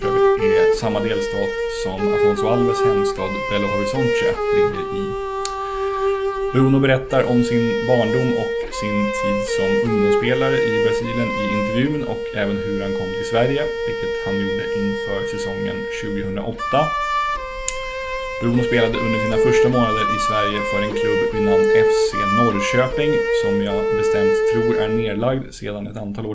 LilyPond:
\new Staff \with { instrumentName = "viola" } { \time 4/4 \tempo 4 = 76 g'8 a'8 ais'4. gis'8 g'4 | c''4 ais'8 gis'8 g'2~ | g'4 ais'2 c''4 | ais'8 gis'8 ais'4 c''4 ais'4~ |
ais'1~ | ais'4 d''4 c''4. ais'8 | c''8 a'8 d''4 c''8 ais'8 a'4 | d''8 c''8 ais'4 a'2 | }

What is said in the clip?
för övrigt är samma delstat som Afonso Alves hemstad Belo Horizonte ligger i. Bruno berättar om sin barndom och sin tid som ungdomsspelare i Brasilien i intervjun och även hur han kom till Sverige, vilket han gjorde inför säsongen 2008. Bruno spelade under sina första månader i Sverige för en klubb vid namn FC Norrköping, som jag bestämt tror är nedlagd sedan ett antal år